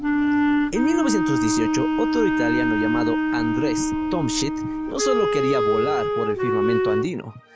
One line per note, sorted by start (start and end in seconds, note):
0.00 0.71 D4
0.72 4.95 D#4
4.95 6.35 G#4
6.35 7.05 F#4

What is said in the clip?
En 1918, otro italiano llamado Andrés Tomschit no solo quería volar por el firmamento andino,